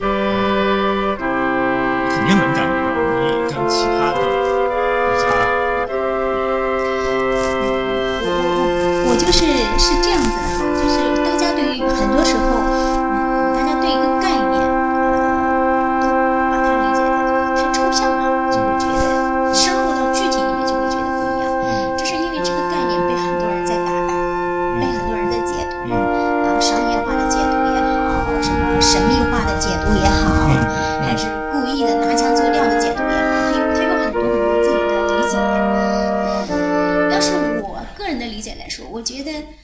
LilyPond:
<<
  \new Staff \with { instrumentName = "flute" } { \time 4/4 \tempo 4 = 51 d''4 c''2 f''4~ | f''4 e''2 a''4~ | a''2 g''2~ | g''1~ |
g''2. a''4~ | a''2 f''4 g''4 | gis''4 g''2 f''4 | dis''4 d''4 dis''4 d''4 | }
  \new Staff \with { instrumentName = "oboe" } { \time 4/4 b'4 g'2 c''4 | d''4 c''2.~ | c''4 b'4 c''2~ | c''1~ |
c''1~ | c''2 ais'2~ | ais'2.~ ais'8 gis'8 | g'8 a'8 ais'2 a'4 | }
  \new Staff \with { instrumentName = "clarinet" } { \time 4/4 g'4 e'2 f'8 g'8 | gis'4 g'2 f'4~ | f'2 e'2~ | e'1~ |
e'2. f'4~ | f'2. dis'4 | d'4 dis'2 d'4 | dis'4 f'4 ais4 d'4 | }
  \new Staff \with { instrumentName = "bassoon" } { \time 4/4 g4 c4 c'8 ais8 a8 b8~ | b4 c'4 c4 f4 | f'4 d'4 c'2~ | c'1~ |
c'2. f4~ | f4 f'4 d'4 c'4 | ais4 dis'2 ais4 | c'4 ais8 gis8 g4 f4 | }
>>